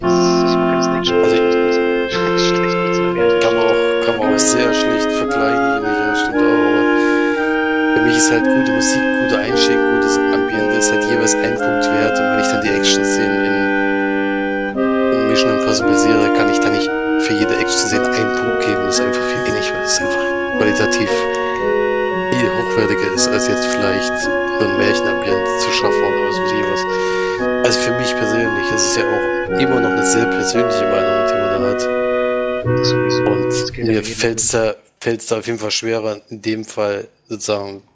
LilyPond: <<
  \new Staff \with { instrumentName = "clarinet" } { \time 4/4 \tempo 4 = 57 f'4 c''2 cis''4 | dis''4 f''8 fis''8 gis''4 g''4 | gis''4 g''2 f''4 | g''2 dis''4 f''4 |
fis''2 gis''2 | ais''2 gis''2 | ais''2 gis''2 | fis''4 e''4 dis''4 b'4 | }
  \new Staff \with { instrumentName = "clarinet" } { \time 4/4 c'4 f'4 a'4 ais'4 | gis'2 ais'2 | c''4 g'4 c''8 b'8 c''4 | b'2 c''4 ais'4~ |
ais'4 dis''2 cis''4~ | cis''8 b'8 cis''8 ais'8 dis''4 cis''4~ | cis''8 b'8 cis''8 ais'8 dis''4 cis''8 b'8 | ais'4 cis''4 b'4 fis'4 | }
  \new Staff \with { instrumentName = "clarinet" } { \time 4/4 a4 c'4 f'2 | dis'4 cis'8 dis'8 f'4 dis'4~ | dis'4 d'4 dis'4 d'8 c'8 | d'2 g'4 f'4 |
dis'8 f'8 fis'2 f'8 dis'16 f'16 | fis'2. f'4 | fis'2. f'4 | cis'4 fis'2 dis'4 | }
  \new Staff \with { instrumentName = "tuba" } { \time 4/4 f4 a4 f4 ais4 | c'4 cis'4 d'4 dis'4 | c'4 ais4 gis2 | g2 c'4 d'4 |
dis'8 cis'8 b8 ais8 b8 gis8 cis'8 b8 | ais8 gis8 fis4 b4 cis'8 b8 | ais8 gis8 fis4 b4 cis'4 | fis4 ais4 b4 b,4 | }
>>